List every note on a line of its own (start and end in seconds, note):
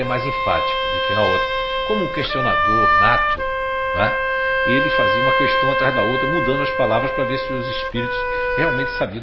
0.01 2.27 C5
2.28 3.38 D5
3.38 7.90 C5
7.95 9.05 B4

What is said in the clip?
é mais enfático do que na outra. Como um questionador nato, né? ele fazia uma questão atrás da outra, mudando as palavras para ver se os espíritos realmente sabiam